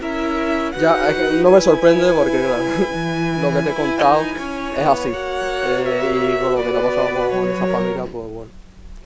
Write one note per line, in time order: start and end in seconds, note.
0.00 0.73 C#4
0.00 0.74 E4
0.00 0.73 A#4
0.00 0.71 E5
0.71 1.48 D#4
0.71 1.47 F#4
0.71 4.37 B4
0.71 1.45 F#5
1.45 2.93 E4
1.45 5.12 E4
1.45 5.11 G#5
2.93 3.66 E3
3.66 3.99 E4
3.99 4.36 D#4
4.37 4.74 C#4
4.37 6.56 C#5
4.75 5.10 B3
5.10 6.57 A#3
5.10 8.04 F#4
5.10 5.84 F#5
5.84 6.55 E5
6.55 7.31 B3
6.55 7.65 B4
6.55 7.29 D5
7.29 8.04 F#3
7.29 8.02 C#5
7.65 8.02 A#4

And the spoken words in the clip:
Ya, es que no me sorprende porque, claro, lo que te he contado es así. Eh, y con lo que te ha pasado con esa familia, pues bueno,